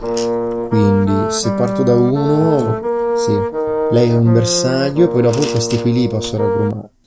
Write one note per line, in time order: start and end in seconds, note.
0.01 0.70 A#2
0.70 1.06 A#3
1.06 1.41 A3
1.41 2.12 G3
2.14 2.81 A3
2.81 3.51 A#3
3.51 4.21 D#3
4.24 4.93 F3
4.93 6.34 A#2
6.37 6.71 A#3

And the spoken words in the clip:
Quindi se parto da uno, sì, lei è un bersaglio, poi dopo questi qui li posso raggruppare.